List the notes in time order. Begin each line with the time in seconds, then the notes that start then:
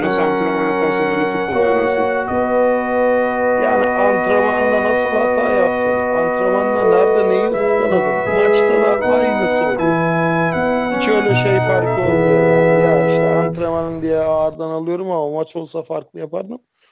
0.00 F#3 C#4 A#4 F#5
1.52 A#3 F#4 C#5
2.26 B3 B4 D#5
6.79 A3
7.53 G#3 E4 E5
7.88 F#3 F#4
8.25 G#3 G#4
8.99 B3 D#4 F#5
9.78 E3 E4 G#5
10.52 B3 F#5
10.90 C#4
11.27 B2 D#4
11.63 A4
11.85 E5
12.03 E3 B3 G#4